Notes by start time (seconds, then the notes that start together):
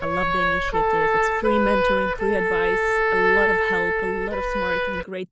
0.00 C#5
0.72 A4
1.43 B4
2.19 A4
4.31 B4